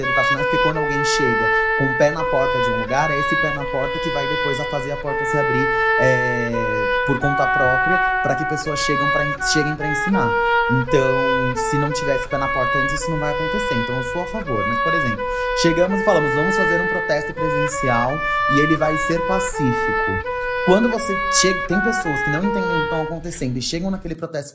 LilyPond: \new Staff \with { instrumentName = "oboe" } { \time 4/4 \tempo 4 = 83 cis''8 b'8 a'2 b'4 | cis''4 b'2 a'4~ | a'4 b'4 fis'2 | cis''4 fis'8 gis'8 ais'4 b'4 |
a'8 b'8 cis''4 b'2 | cis''4 b'4 a'2 | b'8 cis''8 d''4 cis''8 b'8 a'4 | b'4 cis''4 fis'8 gis'8 ais'4 | }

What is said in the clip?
educacionais, porque quando alguém chega com o pé na porta de um lugar, é esse pé na porta que vai depois a fazer a porta se abrir é, por conta própria, para que pessoas chegam pra, cheguem para ensinar. Então, se não tivesse pé na porta antes, isso não vai acontecer. Então, eu sou a favor. Mas, por exemplo, chegamos e falamos, vamos fazer um protesto presencial e ele vai ser pacífico. Quando você chega, tem pessoas que não entendem o que está acontecendo e chegam naquele protesto